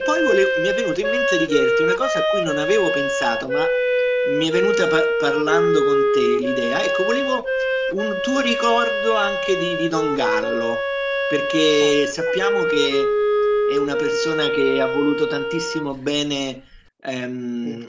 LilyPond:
\new Staff \with { instrumentName = "clarinet" } { \time 4/4 \tempo 4 = 121 c''2 cis''4 ais'4 | dis''4 cis''2 b'4~ | b'4 ais'2 gis'4~ | gis'4 cis''2 c''4 |
cis''1 | a'8 b'8 cis''2.~ | cis''8 b'8 ais'4 gis'2 | ais'1 | }